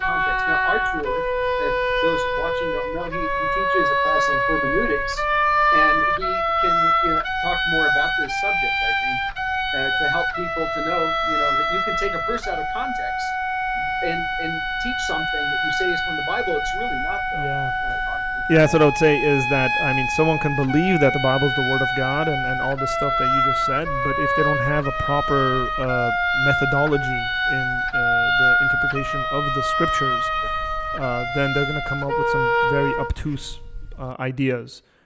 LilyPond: \new Staff \with { instrumentName = "oboe" } { \time 4/4 \tempo 4 = 58 fis'4 b'2 cis''4~ | cis''4 d''4 e''4 fis''4 | g''4 fis''4 e''2 | fis''1~ |
fis''2 gis''2 | fis''2 e''4 cis''4 | dis''4 f''4 fis''4 f''4 | dis''2 f''4 ais'4 | }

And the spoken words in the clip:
context. Now, Artur, if those watching don't know, he, he teaches a class on hermeneutics, and he can you know talk more about this subject. I think uh, to help people to know you know that you can take a verse out of context and and teach something that you say is from the Bible. It's really not though. Yeah. Uh, yeah. So what I would say is that I mean, someone can believe that the Bible is the Word of God and and all the stuff that you just said, but if they don't have a proper uh, methodology in uh, the interpretation of the Scriptures, uh, then they're going to come up with some very obtuse uh, ideas.